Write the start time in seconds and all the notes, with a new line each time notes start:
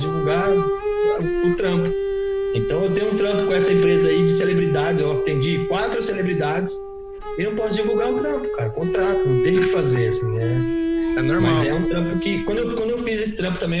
0.00 G4
0.80 G#4
1.22 F4
1.60 G4
7.21 G#4
8.80 F#4
10.40 E4